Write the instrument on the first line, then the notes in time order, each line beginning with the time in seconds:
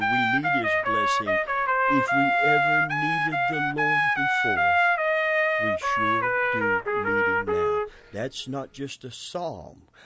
trumpet
0.00 G5
0.43 F5
0.63 D#5
0.84 C#5
1.25 D#5
1.47 C#5
1.66 C5
2.07 F5
2.89 G#5
3.31 F5
3.52 F#5
3.77 G#5
4.15 F#5
4.56 F5
4.97 D#5
5.81 C#5
6.21 B4
6.60 A#4
6.86 G#4
7.04 A#4
7.47 G#4